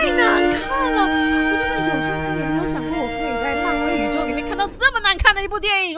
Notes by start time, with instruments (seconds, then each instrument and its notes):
0.00 cello D4, viola F4, violin A#4 F5
0.57 viola D#4, cello D#4, violin G5
1.77 cello D#3
2.91 cello A#3, violin F5
3.52 viola D4